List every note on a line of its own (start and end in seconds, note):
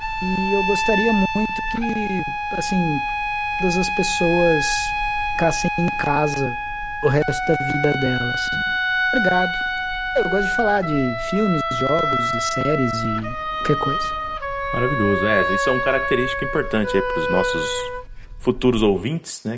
0.00 1.80 A5
1.81 7.21 G#5
7.21 10.81 F#5
10.81 13.21 E5
13.22 14.40 D#5
14.40 16.80 C#5
16.82 18.02 B4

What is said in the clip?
e eu gostaria muito que, assim, todas as pessoas ficassem em casa o resto da vida delas. Obrigado. Eu gosto de falar de filmes, jogos e séries e qualquer coisa. Maravilhoso. É, isso é uma característica importante para os nossos futuros ouvintes, né?